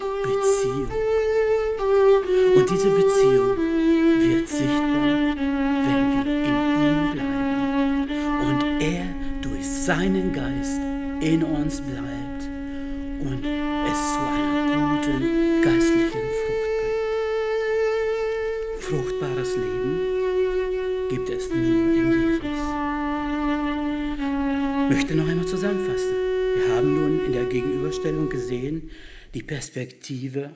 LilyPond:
\new Staff \with { instrumentName = "viola" } { \time 4/4 \tempo 4 = 67 g'4 a'4 g'8 fis'8 g'4 | e'4 d'4 cis'4 d'4 | cis'4 d'4 cis'2~ | cis'2. d'4~ |
d'4 e'4 a'2~ | a'4 fis'2. | e'4 d'2 cis'4 | fis'1 | }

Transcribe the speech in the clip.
Beziehung. Und diese Beziehung wird sichtbar, wenn wir in ihm bleiben und er durch seinen Geist in uns bleibt und es zu einer guten geistlichen Frucht bringt. Fruchtbares Leben gibt es nur in Jesus. Ich möchte noch einmal zusammenfassen. Wir haben nun in der Gegenüberstellung gesehen die Perspektive